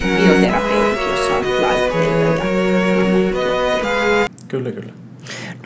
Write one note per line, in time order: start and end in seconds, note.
0.00 0.50 F#3
0.00 0.46 C#4
0.00 0.47 A#4
0.00 0.47 F#5
0.47 0.94 G#3
0.47 0.95 G#4
0.47 0.94 B4
0.47 1.42 E5
0.94 1.42 A#3
0.94 1.89 F#4
0.94 1.42 C#5
1.42 1.92 B3
1.42 2.38 B4
1.42 1.90 D#5
1.89 2.40 E3
1.89 2.37 G#4
1.89 3.33 C#5
2.37 3.32 F#3
2.37 3.79 F#4
2.37 3.32 A#4
3.32 3.80 B3
3.32 4.27 B4
3.32 3.82 D#5
3.83 4.27 G#3
3.83 4.27 G#4
3.83 4.27 F5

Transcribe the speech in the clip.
bioterapeutik, jossa on laitteita ja ammattituotteita. Kyllä, kyllä.